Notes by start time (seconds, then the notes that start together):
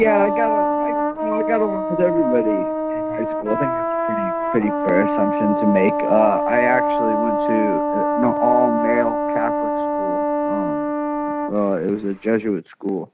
0.00 D4
1.14 D#4
3.45 E4
4.62 D4